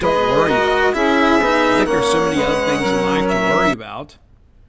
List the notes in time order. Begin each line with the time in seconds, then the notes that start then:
0.00 G#3 G#4 B4 D#5
0.46 F#4 A#4
0.93 C#4 E4 G#4 E5
1.40 B3 D#4
1.85 A#3 C#4 C#5 F#5
2.35 G#3 B4
2.78 F#3 A#4
3.28 E5